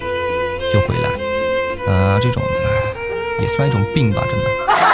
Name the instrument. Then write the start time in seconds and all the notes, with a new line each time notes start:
violin
0.00 B4
0.59 C5
0.90 B4
1.17 C5
1.76 B4
2.36 C5
2.93 A#4
4.10 C5